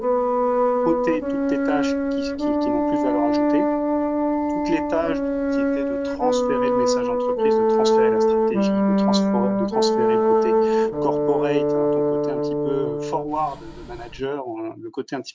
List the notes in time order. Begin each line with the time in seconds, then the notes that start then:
0.00 B3
1.20 C#4
2.37 D4
5.01 C#4
6.18 B3
7.35 A3
8.52 G3
9.70 A3
10.91 D3